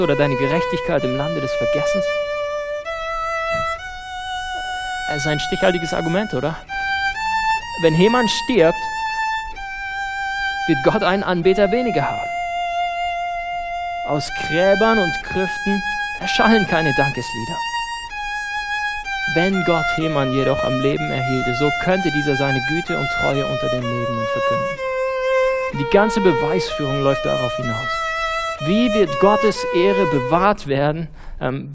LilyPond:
\new Staff \with { instrumentName = "violin" } { \time 4/4 \tempo 4 = 63 b'4 d''2 e''4 | fis''2. g''8 a''8 | ais''4 a''4 g''2 | f''2. g''4 |
gis''4 g''8 gis''8 ais''4 gis''4 | g''8 f''8 dis''4 f''4 g''4 | f''8 dis''8 cis''4 c''4 ais'4 | dis''4 e''4 dis''8 cis''8 b'4 | }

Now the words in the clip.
oder deine Gerechtigkeit im Lande des Vergessens? Es ist ein stichhaltiges Argument, oder? Wenn Heman stirbt, wird Gott einen Anbeter weniger haben. Aus Gräbern und Grüften erschallen keine Dankeslieder. Wenn Gott Heman jedoch am Leben erhielte, so könnte dieser seine Güte und Treue unter den Lebenden verkünden. Die ganze Beweisführung läuft darauf hinaus. Wie wird Gottes Ehre bewahrt werden, ähm,